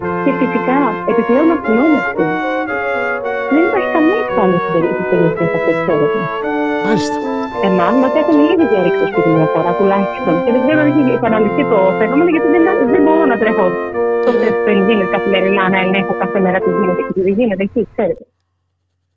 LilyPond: <<
  \new Staff \with { instrumentName = "trumpet" } { \time 4/4 \tempo 4 = 112 c''2 cis''4 f''4 | fis''4 f''4 fis''8 f''8 dis''4 | cis''4 b'4 e''4 cis''4 | fis''4 a''2. |
g''4 f''8 g''2~ g''8~ | g''4 f''2 d''4 | dis''2 d''2~ | d''2. c''4 | }
  \new Staff \with { instrumentName = "horn" } { \time 4/4 a'2 ais'4 gis'8 ais'16 gis'16 | ais'8 c''8 cis''2~ cis''8 b'8~ | b'8 ais'8 fis'4 b'4 a'4~ | a'2 d''2 |
g'4 c''4 d''4 c''4~ | c''8 ais'8 a'2 f'4 | g'4 f'2.~ | f'1 | }
  \new Staff \with { instrumentName = "trombone" } { \time 4/4 f'1 | fis'4 gis'4 fis'2~ | fis'4 dis'4 e'2 | d'4. e'8 f'2 |
e'4 f'2~ f'8 d'8 | e'4 c'2 ais4~ | ais4 c'4 ais2~ | ais2. c'4 | }
  \new Staff \with { instrumentName = "tuba" } { \time 4/4 f2 ais8 c'8 cis'4 | dis'4 cis'8 b8 ais4 b4 | fis4 b8 a8 gis8 e8 a4 | d'4. c'8 ais4. a8 |
ais8 g8 a4 ais4 c'4 | c4 f2 ais8 gis8 | g4 a4 ais2~ | ais2. a4 | }
>>